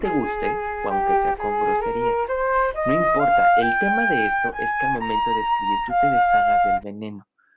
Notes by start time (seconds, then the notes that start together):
0.03 G#4
0.89 G4
1.38 G#4
1.81 A#4
2.28 C5
2.74 D#5
3.19 F5
3.61 G5
4.52 G#5
4.99 A#5
5.89 F5